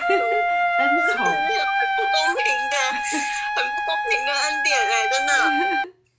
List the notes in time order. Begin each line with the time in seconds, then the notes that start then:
0.00 F5
1.16 G5
2.35 G#5
4.69 G5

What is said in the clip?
恩宠，很不公平的，很不公平的恩典哎，真的，